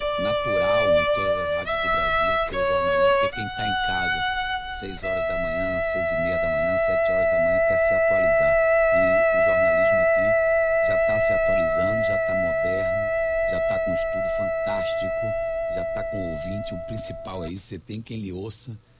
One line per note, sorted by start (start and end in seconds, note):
0.00 1.65 D5
1.65 2.48 E5
2.52 3.31 C#5
3.31 4.98 F#5
5.02 17.50 E5